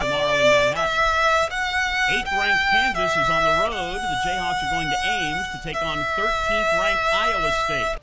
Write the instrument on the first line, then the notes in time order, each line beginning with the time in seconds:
violin
0.00 D5
0.75 E5
1.50 F#5
2.25 G5
2.94 E5
3.71 F#5
5.73 E5